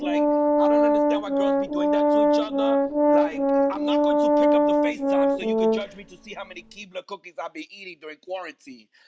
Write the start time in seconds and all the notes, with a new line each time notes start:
0.00 D4
1.25 C#4
1.69 D4
2.47 C#4
2.89 D4
3.31 C#4
3.74 D4
4.96 C#4
5.41 A3